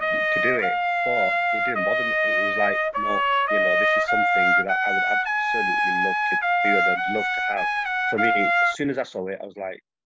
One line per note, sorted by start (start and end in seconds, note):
0.00 0.58 D#5
0.61 1.74 F5
1.74 2.91 D#5
2.93 3.47 C#5
3.47 4.05 D#5
4.07 4.65 F5
4.67 5.25 F#5
5.25 6.41 G#5
6.41 6.97 F5
6.97 7.55 F#5
7.56 7.85 G#5
7.85 8.14 F#5
8.17 8.75 F5